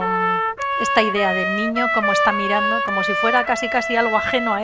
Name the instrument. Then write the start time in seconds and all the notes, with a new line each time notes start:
trumpet
0.00 A4
0.57 C#5
1.15 D#5
1.74 E5
2.02 D5
2.29 C#5
2.87 D5
3.45 E5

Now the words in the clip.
esta idea del niño como está mirando, como si fuera casi casi algo ajeno a